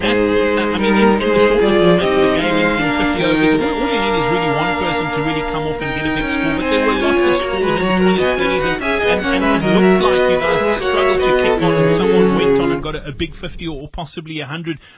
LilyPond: <<
  \new Staff \with { instrumentName = "violin" } { \time 4/4 \tempo 4 = 150 c''2 ais'4 c''4 | d''4 dis''4 f''2 | g''4 f''2.~ | f''2~ f''8 g''4.~ |
g''8 gis''2 ais''4.~ | ais''8 gis''4 fis''8 gis''4 fis''8 e''8 | dis''8 e''8 dis''4 e''4 fis''8 e''8 | dis''4 cis''4 a'4 gis'4 | }
  \new Staff \with { instrumentName = "violin" } { \time 4/4 gis'2 ais'4 gis'4~ | gis'4 g'4 c''4 ais'4~ | ais'1~ | ais'1~ |
ais'8 c''4 cis''4. b'8 cis''8 | ais'8 dis''8 b'4 e''8 dis''8 cis''8 b'8 | ais'4 b'2 cis''4 | b'8 a'8 gis'4. fis'4 f'8 | }
  \new Staff \with { instrumentName = "viola" } { \time 4/4 dis'1 | f'4 dis'2 d'4 | dis'4 d'2.~ | d'2~ d'8 dis'4.~ |
dis'4. f'4 fis'4.~ | fis'2 gis'4 cis'4 | fis'2 gis'4 fis'4~ | fis'4 e'8 dis'8 cis'2 | }
  \new Staff \with { instrumentName = "cello" } { \time 4/4 gis,4 gis4 g4 gis4 | g8 f8 c'4 gis4 ais4 | dis4 ais2.~ | ais2~ ais8 dis'4 cis'8~ |
cis'8 c'4 cis'8 b8 ais8 gis8 fis8~ | fis8 b8 cis'8 dis'8 cis'8 b8 ais8 gis8 | fis4 b4 ais8 gis8 ais4 | b4 e4 fis4 cis4 | }
>>